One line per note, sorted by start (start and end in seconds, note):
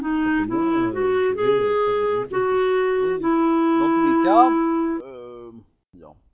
0.00 0.45 D#4
0.47 0.92 E4
0.92 1.34 F#4
1.34 2.25 G#4
2.30 3.19 F#4
3.19 5.00 E4